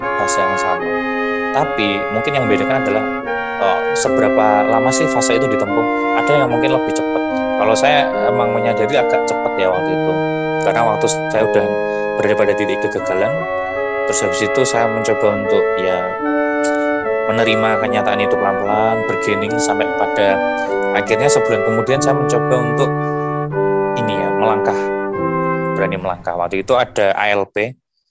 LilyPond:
<<
  \new Staff \with { instrumentName = "trumpet" } { \time 4/4 \tempo 4 = 74 cis''4 dis''4 f''2 | g''4 e''2 f''4 | g''2 f''2 | g''2 gis''2 |
e''1 | fis''4 e''4 d''4 e''4 | fis''4 g''8 fis''8 e''4 d''4~ | d''4 b'2 c''4 | }
  \new Staff \with { instrumentName = "horn" } { \time 4/4 gis'2 cis''2~ | cis''4 c''2 ais'4~ | ais'4 c''2 ais'4~ | ais'2 c''2 |
cis''1 | d''4 cis''4 b'4 a'4~ | a'4 d''8 b'8 cis''4 a'4~ | a'4 g'2. | }
  \new Staff \with { instrumentName = "trombone" } { \time 4/4 f'4 gis'2. | ais'4 g'2 f'4 | dis'2. d'4 | dis'1 |
e'8 fis'8 gis'2 a'4~ | a'4. g'8 fis'4 e'4 | d'2 a'8 g'8 fis'4~ | fis'4 d'2 c'4 | }
  \new Staff \with { instrumentName = "tuba" } { \time 4/4 cis'4 c'4 cis'4 c'4 | ais4 c'2 d'4 | dis'4 c'4 gis4 ais4 | dis2 gis2 |
cis'2. a4 | d'4 a4 b4 cis'4 | d'8 cis'8 b8 g8 a4 d4~ | d4 g2 e4 | }
>>